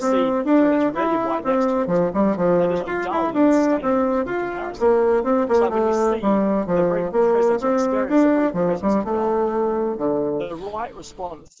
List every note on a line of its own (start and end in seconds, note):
0.00 0.44 C4
0.44 0.92 D4
0.94 1.42 E4
1.44 1.87 C4
1.87 2.11 F3
2.14 2.36 G3
2.36 2.84 F3
2.86 3.10 F4
3.10 3.33 E4
3.33 3.81 D4
3.82 4.25 C4
4.25 4.73 F4
4.79 5.23 A#3
5.23 5.47 C4
5.48 5.69 A#3
5.69 6.16 A3
6.21 6.66 G3
6.66 7.12 F3
7.12 7.59 A#3
7.60 8.07 C4
8.08 8.53 D4
8.53 8.77 F3
8.81 9.04 G3
9.04 9.97 A3
9.97 10.45 D3